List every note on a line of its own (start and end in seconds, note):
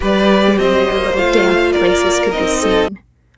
0.00 0.58 G3
0.00 1.13 G4
0.00 0.57 B4
0.00 0.58 D5
0.58 0.86 C4
0.58 1.72 C5
0.58 1.16 D#5
0.90 1.17 A#3
1.16 1.75 A3
1.16 2.31 F4
1.16 1.72 F5
1.72 2.34 A#3
1.72 2.59 A#4
1.72 2.30 D5
2.31 2.88 C4
2.31 2.88 D#4
2.31 2.88 D#5
2.61 2.88 A4